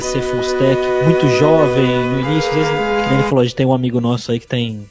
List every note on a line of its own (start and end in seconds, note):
0.00 2.22 B3
0.00 2.21 F#4
0.00 3.31 B4
0.00 2.22 D#5
2.21 2.77 A#3
2.21 3.31 G#4
2.21 3.31 F5
2.77 3.31 G#3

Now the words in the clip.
ser full stack muito jovem no início. Às vezes, que nem ele falou, a gente tem um amigo nosso aí que tem,